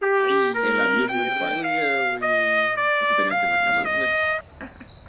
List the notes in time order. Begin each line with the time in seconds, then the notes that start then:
0.02 G4
0.54 A#4
1.08 G5
1.63 F5
2.21 D#5
2.76 D5
3.30 F5
3.85 D#5